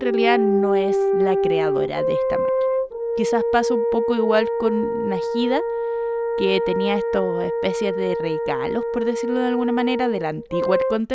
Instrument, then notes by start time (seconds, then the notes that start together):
horn
0.00 G4
1.93 C5
2.90 A#4
10.49 C5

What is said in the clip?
realidad no es la creadora de esta máquina. Quizás pasa un poco igual con Najida, que tenía estas especies de regalos, por decirlo de alguna manera, del antiguo Arconte